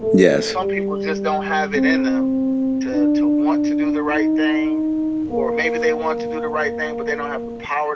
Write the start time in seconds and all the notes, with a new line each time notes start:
0.00 A3
0.59 G3
1.74 C4
2.91 D4
4.09 D#4
5.29 A#3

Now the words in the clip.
Yes. Some people just don't have it in them to to want to do the right thing, or maybe they want to do the right thing, but they don't have the power